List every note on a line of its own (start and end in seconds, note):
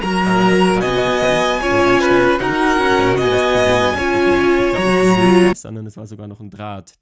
0.00 0.82 F#3
0.00 1.60 F#4
0.00 0.80 A#4
0.00 0.79 A#5
0.80 1.62 B3
0.80 1.59 D#5
0.80 2.38 G#5
1.61 2.39 C#4
1.61 2.39 F4
1.61 2.00 C#5
2.00 2.40 B4
2.38 2.77 D#4
2.38 3.97 F#4
2.38 3.16 A#4
2.38 3.17 F#5
2.77 3.17 C#4
3.16 3.94 B3
3.16 3.95 D#5
3.16 4.74 G#5
3.94 4.73 C#4
3.94 4.77 F4
3.94 5.53 C#5
4.74 5.53 F#3
4.74 5.17 F#4
4.74 5.53 A#5
5.17 5.53 F4